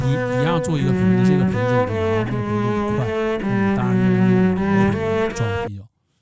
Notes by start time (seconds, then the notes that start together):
0.00 B3
0.80 F#3
1.52 B3
1.87 A3
2.29 G#3
3.01 A3
3.42 G3
3.80 F#3
4.56 G3
4.93 A3
5.31 A#3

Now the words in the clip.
一一样做一个瓶子，这个瓶子五毛，那个瓶子五块，那你当然愿意用五毛的瓶子嗯。装啤酒。